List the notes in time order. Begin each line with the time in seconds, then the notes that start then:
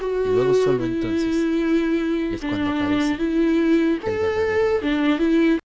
0.00 F#4
0.79 E4
2.41 D4
3.18 E4
4.02 A4
4.81 D4
5.18 E4